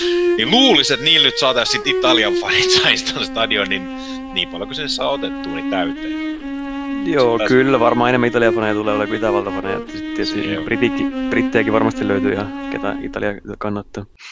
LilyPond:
\new Staff \with { instrumentName = "viola" } { \time 4/4 \tempo 4 = 146 f'4 dis'4 ais'2 | gis'8 fis'8 e'8 f'8 fis'4 c'4~ | c'1~ | c'8 cis'2 dis'4 cis'8~ |
cis'4. dis'2~ dis'8~ | dis'8 f'8 dis'8 cis'8 dis'8 f'8 cis'8 ais8 | dis'2 cis'4 c'4 | cis'4 c'4 cis'2 | }